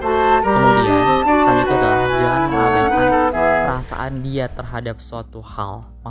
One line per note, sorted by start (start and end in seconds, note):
0.00 0.43 A3
0.00 0.43 F#4
0.00 0.41 C5
0.00 0.42 A5
0.42 0.85 G3
0.42 1.26 G4
0.42 0.84 A#4
0.42 0.83 A#5
0.83 1.05 D4
0.83 1.25 D#5
0.83 1.65 A5
1.05 1.24 C4
1.24 1.65 D4
1.24 2.30 F#4
1.24 1.46 D5
1.46 1.65 C5
1.65 2.09 D#4
1.65 2.48 B4
1.65 2.06 F#5
2.07 2.50 E4
2.07 2.49 G#5
2.31 2.68 E4
2.49 2.92 A3
2.49 2.90 C#5
2.49 3.30 F#5
2.68 2.78 D#4
2.81 2.88 C#4
2.88 3.33 B3
2.88 3.30 D#4
2.88 3.10 B4
3.10 3.31 A4
3.30 3.75 E3
3.30 3.72 B3
3.30 3.74 G#4
3.30 3.72 E5